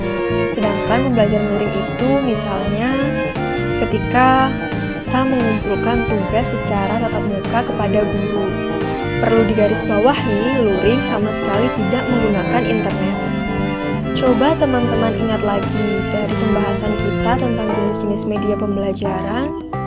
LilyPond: <<
  \new Staff \with { instrumentName = "violin" } { \time 4/4 \tempo 4 = 107 cis''4 dis''4 f''2 | dis''4 gis''4 f''4 g''4~ | g''4 gis''4 g''4 f''4~ | f''4 dis''2. |
f''4 g''4 a''4 g''4 | e''4 f''4 g''4 f''4~ | f''4 e''4 d''4 e''4 | f''4 e''4 f''4 d''4 | }
  \new Staff \with { instrumentName = "violin" } { \time 4/4 ais'4 c''4 cis''2~ | cis''4 c''4 ais'2~ | ais'4 c''4 g'4 c''4 | ais'8 f'8 g'2 ais'4~ |
ais'2 c''4 d''4 | c''1 | b'4 g'2. | a'4 ais'4 c''4. ais'8 | }
  \new Staff \with { instrumentName = "viola" } { \time 4/4 f'4 fis'4 gis'2~ | gis'4 dis'4 f'4 dis'4~ | dis'1 | d'4 ais2 g'4 |
f'4 dis'2 d'4 | g'4 c'8 d'8 e'4 d'8 c'8 | d'4 c'4 d'4 c'4~ | c'4 g'4 f'2 | }
  \new Staff \with { instrumentName = "cello" } { \time 4/4 ais4 gis8 fis8 f8 dis8 cis4 | gis8 ais8 c'4 d'4 dis'4 | d'4 c'4 ais4 gis4 | ais4 dis2 dis'4 |
d'4 dis'4 c'4 b4 | c'4 a4 e8 f8 g4~ | g4 c4 b4 ais4 | a4 g4 a8 f8 ais4 | }
>>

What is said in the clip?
Sedangkan pembelajaran luring itu misalnya ketika kita mengumpulkan tugas secara tatap muka kepada guru. Perlu digarisbawahi, luring sama sekali tidak menggunakan internet. Coba teman-teman ingat lagi dari pembahasan kita tentang jenis-jenis media pembelajaran,